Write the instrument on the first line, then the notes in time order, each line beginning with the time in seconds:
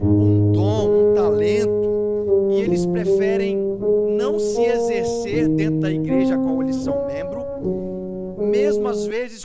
tuba
0.00 G#2
0.76 G#3
2.26 G3
2.66 F3
3.03 G3
3.80 G#3
4.55 A#3
5.32 D#3
6.08 C4
6.85 C#4
7.63 F#3
8.37 G#3